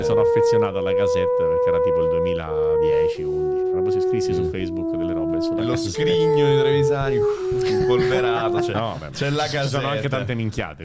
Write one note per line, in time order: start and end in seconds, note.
0.00 0.70 A#4
0.70 2.45 B4
2.46 3.15 A#4
3.15 4.55 F#4
4.57 5.94 E4
5.94 6.98 A4
7.01 7.36 G#4
7.36 8.40 F#4
8.40 8.75 F4